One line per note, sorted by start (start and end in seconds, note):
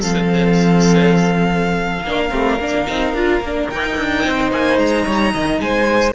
0.00 2.02 F3
0.00 2.05 C4
0.00 2.05 A4
0.00 3.69 F5
2.02 2.29 A#3
2.02 2.30 D4
2.10 4.25 A#4
2.30 2.59 A3
2.30 2.57 C4
2.59 2.86 A#3
2.59 2.88 D4
2.89 3.13 C4
2.89 3.16 D#4
3.13 3.40 D4
3.13 3.43 F4
3.41 3.68 A#3
3.41 3.71 D4
3.69 3.97 D#4
3.69 6.12 D#4
3.69 4.51 G5
3.97 4.25 D4
4.25 4.51 C4
4.25 5.05 C5
4.51 4.77 A#3
4.51 4.78 G#5
4.77 5.05 G#3
4.77 5.60 A#5
5.05 5.34 G3
5.05 5.32 C#5
5.34 5.60 D#3
5.34 5.61 D#5
5.60 6.12 G#3
5.60 6.12 C5
5.60 6.12 G#5